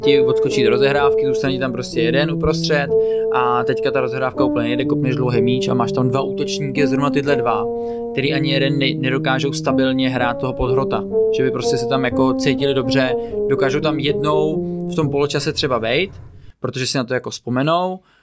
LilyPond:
\new Staff \with { instrumentName = "tuba" } { \time 4/4 \tempo 4 = 124 a4 gis4 a4 fis4 | e2 a2~ | a4 d'4 d4 g4~ | g2 c'4 ais4~ |
ais4 dis2. | c'4 cis'4 g4 a4 | ais4 c'4 cis'8 c'8 ais8 gis8 | g8 dis8 gis8 g8 f4 cis4 | }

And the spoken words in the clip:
ti odskočí do rozehrávky, zůstane tam prostě jeden uprostřed a teďka ta rozehrávka úplně nejde, kopneš dlouhý míč a máš tam dva útočníky, zrovna tyhle dva, který ani jeden nedokážou stabilně hrát toho podhrota že by prostě se tam jako cítili dobře, dokážou tam jednou v tom poločase třeba být, protože si na to jako vzpomenou